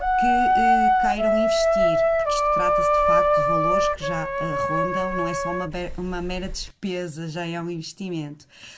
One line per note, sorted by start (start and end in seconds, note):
0.00 1.13 F#5
1.17 2.25 E5
2.25 3.95 D5
4.00 5.71 C#5